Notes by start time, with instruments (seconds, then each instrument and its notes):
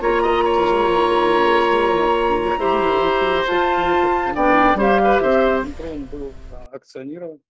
0.00 bassoon A#3, clarinet F4, oboe C#5, flute A#5
0.22 oboe D#5
0.44 oboe C#5
2.57 bassoon E4, clarinet G4, oboe C5
3.47 bassoon F4, clarinet F4, flute A5
4.34 bassoon B3, clarinet D4, oboe D5, flute G5
4.74 bassoon G3, clarinet G4, oboe C5
4.81 flute F5
5.03 oboe B4
5.18 bassoon C4, oboe C5, flute E5